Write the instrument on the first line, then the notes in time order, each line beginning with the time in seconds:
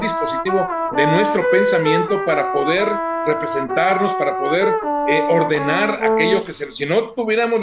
trombone
0.00 E4
0.46 F#4
0.69 E4
0.93 D4
1.40 B4
1.83 A4
2.07 G4
2.30 F#4
2.78 E4
3.68 F#4
4.60 A4
4.82 D4
5.56 C#4
5.98 A3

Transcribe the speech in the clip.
dispositivo de nuestro pensamiento para poder representarnos, para poder eh, ordenar aquello que se... Si no tuviéramos